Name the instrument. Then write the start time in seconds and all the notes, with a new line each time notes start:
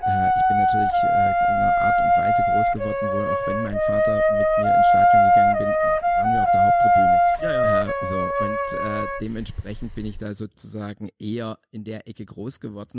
flute
0.00 F#5
0.91 F5
2.77 C#5
3.71 D#5
4.63 F5
5.53 D#5
6.01 F5
6.22 F#5
6.45 F5
7.38 D#5
7.85 C#5